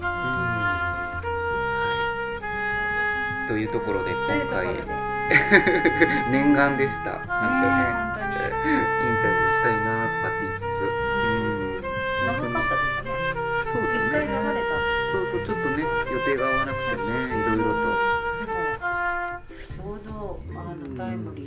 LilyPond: \new Staff \with { instrumentName = "oboe" } { \time 4/4 \tempo 4 = 99 f'2 ais'2 | gis'2 ais'2 | gis'1 | f'4. g'8 a'2~ |
a'4. ais'2 c''8~ | c''8 d''4 c''8 ais'8 a'4 ais'8~ | ais'4. a'8 ais'8 c''8 d''8 c''8 | ais'8 a'8 ais'4. a'8 f'4 | }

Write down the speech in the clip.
うん。はい。というところで今回。念願でした。なんかね。ね本当に。インタビューしたいなとかって言いつつ。うん。長かったですね。そうだ一回流ねれたんですよ。そうそうちょっとね予定が合わなくてねいろいろと。でもちょうどあのタイムリーで。